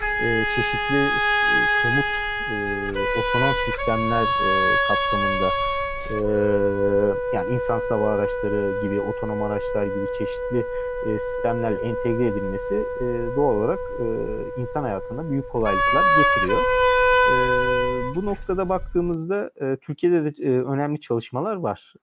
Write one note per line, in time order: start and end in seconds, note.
0.00 2.92 G#4
2.95 3.77 B4
3.77 6.22 C#5
6.22 15.59 B4
15.65 16.48 C#5
16.48 18.14 B4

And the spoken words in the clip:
e, çeşitli somut e, otonom sistemler e, kapsamında e, yani insan hava araçları gibi, otonom araçlar gibi çeşitli e, sistemlerle entegre edilmesi e, doğal olarak e, insan hayatında büyük kolaylıklar getiriyor. E, bu noktada baktığımızda e, Türkiye'de de e, önemli çalışmalar var.